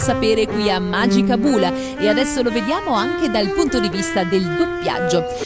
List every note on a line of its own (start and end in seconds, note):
0.00 0.49 C4
0.50 0.98 G#3
0.98 1.47 G3
1.48 1.96 C4
1.96 2.45 D4
2.47 2.94 D#4
2.94 3.42 F4
3.42 3.67 G4
3.67 3.92 F4
3.94 4.43 E4
4.43 4.92 F4
4.92 5.41 B3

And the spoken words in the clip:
sapere qui a Magica Bula e adesso lo vediamo anche dal punto di vista del doppiaggio.